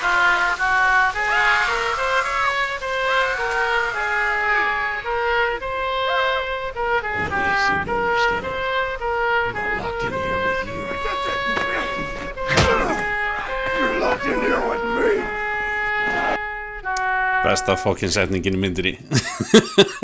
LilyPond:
\new Staff \with { instrumentName = "oboe" } { \time 4/4 \tempo 4 = 107 f'4 fis'4 gis'4 ais'8 c''8 | cis''4 c''4 ais'4 gis'4~ | gis'4 ais'4 c''2 | ais'8 gis'8 g'4 ais'4 c''4 |
ais'4 gis'8 ais'8 c''4 cis''4~ | cis''2 c''4 gis'4 | c''4 b'16 cis''16 b'8 ais'4 gis'4~ | gis'2 fis'2 | }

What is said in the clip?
Understand. I'm not locked in here with you. You're locked in here with me. besta fokkin setningin í myndinni.